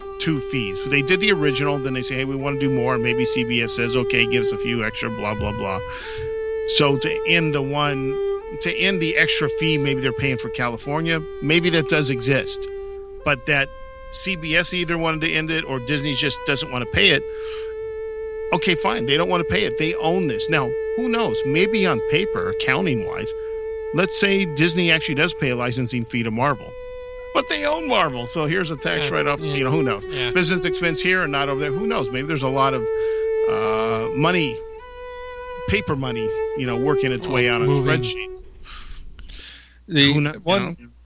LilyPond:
\new Staff \with { instrumentName = "viola" } { \time 4/4 \tempo 4 = 50 g'2 a'4 g'4 | b'4 a'4. g'8 a'4~ | a'4 g'2 c''4~ | c''4 b'4 a'2~ |
a'1~ | a'2 b'2 | a'8 g'8 fis'4 g'4 a'4~ | a'4 b'4 a'8 g'8 fis'4 | }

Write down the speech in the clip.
two fees. They did the original, then they say, hey, we want to do more. Maybe CBS says, okay, give us a few extra, blah, blah, blah. So to end the one, to end the extra fee, maybe they're paying for California. Maybe that does exist, but that CBS either wanted to end it or Disney just doesn't want to pay it. Okay, fine. They don't want to pay it. They own this. Now, who knows? Maybe on paper, accounting wise, let's say Disney actually does pay a licensing fee to Marvel. But they own Marvel, so here's a tax Yeah, write off. yeah. You know, who knows? Yeah. Business expense here and not over there. Who knows? Maybe there's a lot of uh, money, paper money, you know, working its Well, way it's out on moving. spreadsheets. The Who kno- you one know?